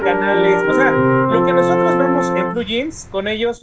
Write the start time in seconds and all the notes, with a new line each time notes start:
0.00 G3 D4 G4 A#4
0.32 F3
0.63 D#3 C4
0.96 C3
1.27 F3 F4 A4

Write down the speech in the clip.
canales, o sea, lo que nosotros vemos en plugins, con ellos